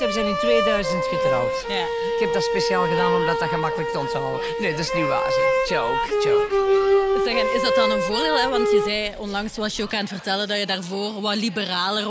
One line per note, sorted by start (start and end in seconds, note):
0.00 0.81 D5
0.81 1.63 C5
1.63 4.86 A#4
4.86 5.67 C5
5.67 6.08 A#4
6.09 6.49 G#4
6.49 7.30 G4
7.30 8.10 C5
8.10 8.51 A#4
8.51 8.92 G#4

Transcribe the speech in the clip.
En we zijn in 2000 getrouwd. Ja. Ik heb dat speciaal gedaan omdat dat gemakkelijk te onthouden. Nee, dat is niet waar. Joke, joke. Zeg, en is dat dan een voordeel? Hè? Want je zei onlangs was je ook aan het vertellen dat je daarvoor wat liberaler